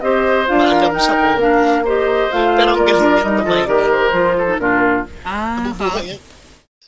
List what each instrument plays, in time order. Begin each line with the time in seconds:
0.00 bassoon C4, clarinet G4, oboe C5, flute D#5
0.46 bassoon D4, clarinet F4, flute F5
0.69 oboe A#4
0.90 clarinet D#4, bassoon D#4, flute G5
1.35 bassoon A#3, clarinet D4, flute F5
1.84 clarinet G4, oboe C5, flute D#5
2.31 bassoon A3, clarinet F4, flute F5
2.74 bassoon A#3, oboe A#4, flute D5
2.98 bassoon D4
3.22 bassoon G3, clarinet D#4, flute D#5
3.43 bassoon F3, clarinet F4, oboe A4
3.65 bassoon D#3, clarinet G4, oboe A#4, flute D5
3.91 flute C5
4.12 bassoon F3, clarinet F4
4.37 oboe A4
4.46 clarinet D#4
4.58 bassoon A#2, clarinet D4, oboe F4, flute A#4